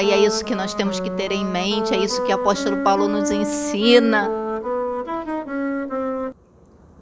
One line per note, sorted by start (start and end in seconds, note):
0.01 0.41 A3
0.41 0.83 G#3
0.83 1.25 F#3
1.25 1.67 G#3
1.69 2.08 A3
2.08 2.50 B3
2.53 2.94 C#4
2.95 3.79 D4
3.79 4.19 C#4
4.19 4.61 A3
4.62 5.03 B3
5.05 5.25 E4
5.25 5.45 D#4
5.45 5.87 C#4
5.89 6.31 C4